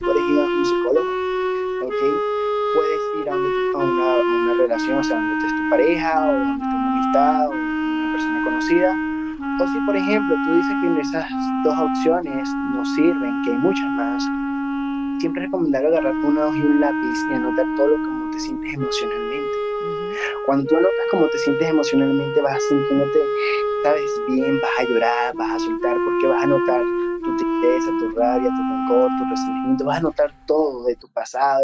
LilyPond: \new Staff \with { instrumentName = "clarinet" } { \time 4/4 \tempo 4 = 64 f'4 fis'4 gis'4. fis'8 | f'4 dis'4. cis'8 c'4 | dis'2 cis'2 | c'4 cis'2.~ |
cis'4 dis'2. | gis'2 ais'2 | gis'2 ais'4 e'8 f'8~ | f'4 e'4 c'2 | }